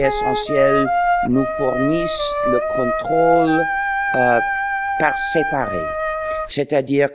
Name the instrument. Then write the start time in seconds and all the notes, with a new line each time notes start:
flute
0.01 G#4
0.45 D#5
0.84 F5
1.32 D#5
2.18 D5
2.59 D#5
3.03 F5
3.46 G5
5.60 D#5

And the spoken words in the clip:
essentielles nous fournissent le contrôle euh, par séparé. C'est-à-dire